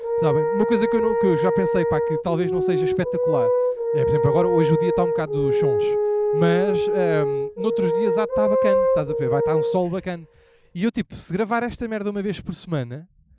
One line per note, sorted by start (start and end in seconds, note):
0.00 2.25 A#4
2.26 3.01 F#4
3.01 3.76 B4
3.76 5.26 A#4
5.26 7.51 G#4
7.56 8.28 A#4
8.28 9.03 C5
9.05 9.80 A#4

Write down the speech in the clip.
Sabem? Uma coisa que eu, não, que eu já pensei, pá, que talvez não seja espetacular. É, por exemplo, agora hoje o dia está um bocado choncho. Mas ehm, noutros dias há de estar bacana. Estás a ver? Vai estar um sol bacana. E eu, tipo, se gravar esta merda uma vez por semana,